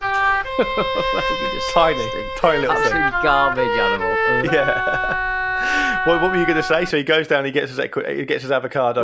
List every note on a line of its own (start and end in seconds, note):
0.01 0.44 G4
0.44 2.41 C5
2.41 2.64 A#4
2.69 2.90 A4
2.90 3.11 G4
3.11 3.55 F4
3.56 3.99 A#4
3.99 4.43 A4
4.46 6.90 F#4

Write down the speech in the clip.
that would be just Tiny, tiny little thing. absolute garbage animal. Ugh. Yeah. what, what were you going to say? So he goes down, he gets his he gets his avocado.